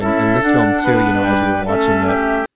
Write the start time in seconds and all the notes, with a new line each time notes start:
0.00 C#4 E4 A4 E5
0.41 D4 F#5
0.83 B3 B4
1.23 G3 G5
1.66 A3 C#4 A4 E5
2.06 G4